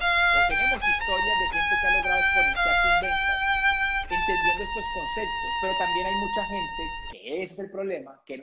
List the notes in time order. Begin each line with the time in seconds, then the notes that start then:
0.00 F5
0.50 G5
0.81 G#5
1.00 A#5
1.52 G#5
2.03 G5
2.55 F5
3.02 G5
4.09 A5
4.57 A#5